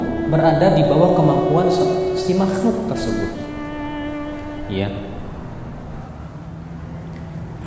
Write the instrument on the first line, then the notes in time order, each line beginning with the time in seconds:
viola
0.00 E4
0.83 F#4
2.93 E4
3.33 D4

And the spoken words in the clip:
berada di bawah kemampuan si makhluk tersebut. Iya.